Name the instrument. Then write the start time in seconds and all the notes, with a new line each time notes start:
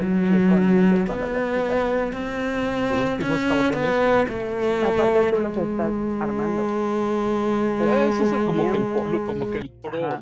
cello
0.00 F#3
1.06 B3
2.13 C4
3.20 C#4
3.73 B3
4.28 A3
5.33 G#3